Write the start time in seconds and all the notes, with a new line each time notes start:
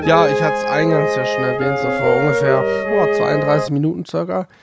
0.00 G#3 G#4 C5 G#5
0.87 D#5
1.59 C#4 C#5 F5
1.81 C4
2.02 A#3 A#4
2.44 G3 D#5
2.82 G#3 G#4
3.28 C5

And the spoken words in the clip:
Ja, ich hatte es eingangs ja schon erwähnt, so vor ungefähr boah, 32 Minuten circa